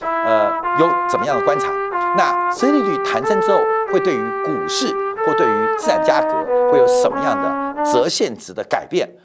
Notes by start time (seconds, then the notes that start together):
0.01 E4
0.63 F4
1.30 G4
1.92 F4
2.59 G4
3.22 A4
3.87 G4
5.16 A4
5.81 D#4
6.45 B3
7.12 C#4
7.75 D4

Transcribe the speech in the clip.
呃，有怎么样的观察？那实际利率弹升之后，会对于股市或对于资产价格会有什么样的折现值的改变？